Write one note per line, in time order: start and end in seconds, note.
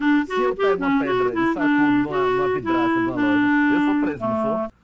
0.00 0.26 D4
0.27 0.53 F#4
0.56 0.78 G4
0.78 1.04 C#4
1.04 1.30 F#4
1.32 1.56 E4
1.56 2.08 D4
2.08 2.60 F#4
2.62 3.13 E4
3.13 4.17 D4
4.17 4.69 A3